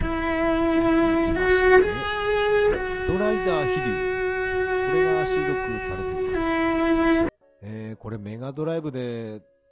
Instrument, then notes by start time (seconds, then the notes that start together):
cello
0.00 E4
1.35 F#4
1.81 G#4
2.74 F#4
6.34 E4